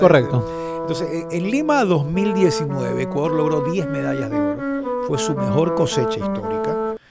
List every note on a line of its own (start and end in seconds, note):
0.00 2.13 E3
2.13 2.66 A3
2.67 3.21 F#3
3.21 3.74 B3
3.76 4.29 C#4
4.29 4.56 D4
4.56 4.82 C#4
4.82 5.09 B3
5.12 5.34 A3
5.34 5.61 G3
5.62 5.89 E3
5.89 6.16 A3
6.19 6.41 G3
6.41 6.94 A3